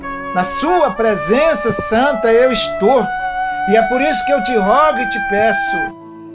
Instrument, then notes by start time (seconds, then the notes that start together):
flute
0.01 C#5
0.95 D5
1.98 E5
2.95 F#5
4.90 G5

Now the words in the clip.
na Sua presença santa eu estou, e é por isso que eu te rogo e te peço